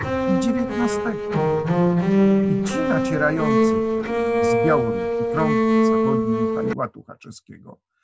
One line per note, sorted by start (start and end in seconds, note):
0.03 0.69 C4
0.69 1.34 G#3
1.34 1.68 D#3
1.68 2.00 F3
2.00 2.68 G3
2.69 3.37 C4
3.37 4.05 A3
4.05 5.37 A#3
5.37 6.72 A3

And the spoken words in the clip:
i 19. I ci nacierający z Białorusi, front zachodni Michaiła Tuchaczewskiego,